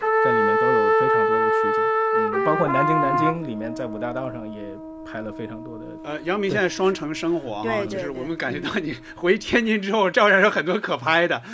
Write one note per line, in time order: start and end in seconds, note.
0.01 2.32 A4
2.32 2.66 G4
2.67 3.34 F4
3.34 9.67 D#4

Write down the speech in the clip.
在里面都有非常多的取景。嗯，包括南京南京里面，在五大道上也拍了非常多的。呃，杨明现在双城生活哈，对对就是我们感觉到你回天津之后，照样有很多可拍的。